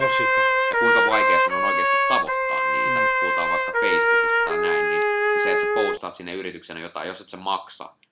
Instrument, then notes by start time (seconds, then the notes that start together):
trumpet
0.00 C5
0.73 A#4
1.11 C5
1.49 C#5
2.27 C5
3.73 A#4
4.49 G#4